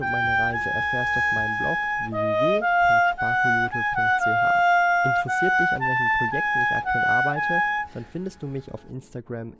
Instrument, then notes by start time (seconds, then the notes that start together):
clarinet
0.00 G5
0.52 G#5
2.11 D#5
2.60 F5
3.17 F#5
3.70 G#5
3.94 F#5
4.19 F5
5.25 F#5
5.79 A5
6.30 G#5
6.84 F#5
7.34 G#5